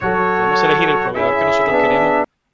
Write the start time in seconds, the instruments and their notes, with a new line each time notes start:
0.00 tuba F#3, trombone F#4, horn A4, trumpet C#5
1.13 tuba C#4, trombone E4, horn G#4, trumpet E5
1.70 tuba B3, trombone D4